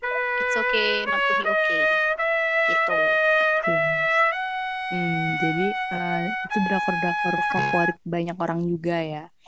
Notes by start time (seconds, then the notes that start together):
0.02 B4
1.06 C#5
1.44 D#5
2.18 E5
2.89 D#5
3.62 E5
4.31 F#5
6.49 G#5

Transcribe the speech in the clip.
It's Okay Not to Be Okay gitu. Oke. Okay. Hmm, jadi uh, itu drakor-drakor favorit banyak orang juga ya.